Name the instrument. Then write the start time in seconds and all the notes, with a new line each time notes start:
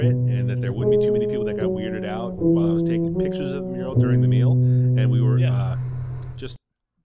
tuba
0.00 B2
0.81 G#3
1.59 F#3
2.40 E3
3.14 F#3
3.95 B2